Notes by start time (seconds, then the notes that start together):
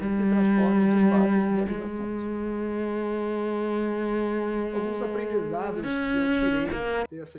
0.00 G3
1.68 G#3
5.83 C#4
6.71 A#3